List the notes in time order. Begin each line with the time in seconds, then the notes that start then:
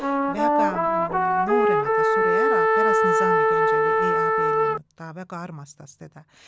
0.00 C#4
0.36 D4
0.74 E4
1.12 F#4
1.47 G#4
1.85 A4